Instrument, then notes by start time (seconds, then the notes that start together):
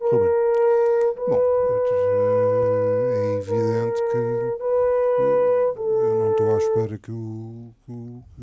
horn
0.00 A#4
1.16 B4
3.47 A#4
4.60 B4
5.76 A4